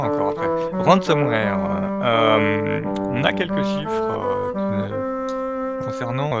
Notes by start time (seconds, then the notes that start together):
0.00 D3
0.35 E3
0.71 F#3
1.05 D3
1.39 G3
2.10 D3
2.81 G2
3.47 G3
3.83 A3
4.19 B3
4.53 G3
4.88 C4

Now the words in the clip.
encore après. Ransomware, hem, on a quelques chiffres, d'une concernant,